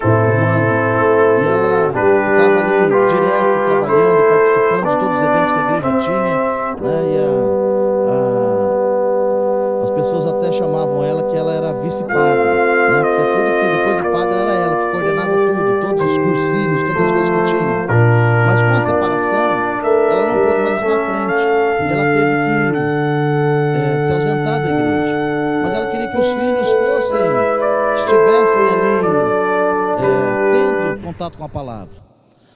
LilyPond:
<<
  \new Staff \with { instrumentName = "trumpet" } { \time 4/4 \tempo 4 = 62 a'2 b'4 g'4 | c''4 d''4 e''4 d''4~ | d''1~ | d''8 f''4 dis''4 d''4.~ |
d''8 c''2 ais'4 d''8~ | d''8 e''4. f''4. fis''8~ | fis''1 | e''8 d''8 c''4 d''4 b'4 | }
  \new Staff \with { instrumentName = "horn" } { \time 4/4 e'4. fis'8 g'4 b'4 | a'4 g'2.~ | g'1~ | g'8 f'2. g'8~ |
g'4. f'2~ f'8~ | f'8 ais'4 a'2~ a'8~ | a'2. b'4~ | b'4 a'2 g'4 | }
  \new Staff \with { instrumentName = "trombone" } { \time 4/4 c'2 d'4 f'4 | e'4 d'4 c'4 b4~ | b1~ | b8 c'2 ais4.~ |
ais4. a4 d'4.~ | d'4. cis'4 d'4.~ | d'1 | e'2 d'2 | }
  \new Staff \with { instrumentName = "tuba" } { \time 4/4 a,4 a4 g2 | a4 b4 c'4 g4~ | g1~ | g8 a2 ais4 g8~ |
g8 dis4 f4 ais,4 ais8~ | ais8 a8 g8 a4 d4.~ | d4. d'4 cis'8 b8 a8 | gis4 a8 g8 fis4 g4 | }
>>